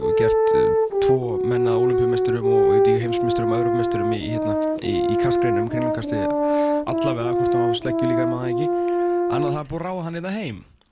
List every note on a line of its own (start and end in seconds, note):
0.00 0.90 A4
0.90 1.20 G4
1.21 2.41 F#4
2.41 2.99 G4
2.99 4.19 F4
4.21 4.81 D#4
4.82 5.69 F4
5.69 5.99 D#4
6.01 6.87 D4
6.87 7.17 E4
7.19 7.79 F4
7.79 8.39 E4
8.40 9.60 F4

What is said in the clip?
gert uh, tvo mennað olimpíumesturum og, heimsmesturum og europamesturum í, hérna, í, í kastgreinum, kringlumkasti allavega, hvort hann á sleggju líka maður ekki. Annað það er búið að ráða hann í það heim.